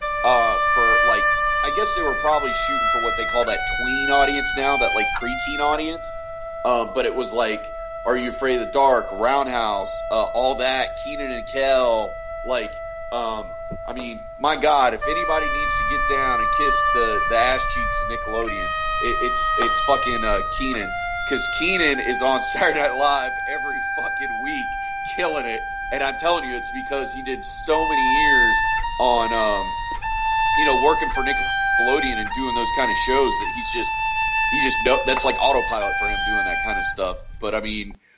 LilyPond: \new Staff \with { instrumentName = "oboe" } { \time 4/4 \tempo 4 = 52 d''2 e''4 fis''4 | g''8 f''8 e''2.~ | e''1~ | e''4 d''2. |
dis''2 f''4 g''4~ | g''1 | a''4 ais''4 a''4 g''4 | ais''4 a''2 g''4 | }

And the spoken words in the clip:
uh, for like I guess they were probably shooting for what they call that tween audience now, that like preteen audience. Um, but it was like, Are You Afraid of the Dark, Roundhouse, uh, all that, Kenan and Kel, like. Um, I mean, my God, if anybody needs to get down and kiss the, the ass cheeks of Nickelodeon, it, it's it's fucking uh, Kenan because Kenan is on Saturday Night Live every fucking week, killing it. And I'm telling you, it's because he did so many years on, um, you know, working for Nickelodeon and doing those kind of shows that he's just he just no, that's like autopilot for him doing that kind of stuff. But I mean,